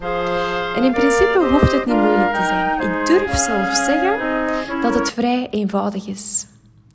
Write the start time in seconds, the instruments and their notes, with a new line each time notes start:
0.00 bassoon F3, clarinet G#4, oboe C5, flute F5
0.92 bassoon A#3, clarinet A#4, oboe D5
1.38 bassoon C4, clarinet G4, oboe C5, flute D#5
1.85 bassoon D4, clarinet F4, oboe A#4, flute F5
2.31 clarinet D#4, bassoon D#4, flute G5
2.77 bassoon G#3, oboe G#4, flute C5
3.25 bassoon C#3, clarinet C#4, flute F5
3.71 bassoon C#4
4.15 bassoon C4, clarinet D#4, flute D#5
4.66 bassoon C#4, clarinet E4, flute C#5
4.88 oboe A#4